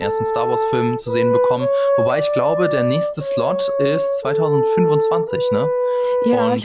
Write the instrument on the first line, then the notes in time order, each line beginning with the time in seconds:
horn
0.00 A4
1.06 B4
1.58 C#5
2.10 D5
3.18 C#5
4.22 A4
5.27 B4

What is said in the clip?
ersten Star Wars-Film zu sehen bekommen. Wobei ich glaube, der nächste Slot ist 2025, ne? Ja, Und ich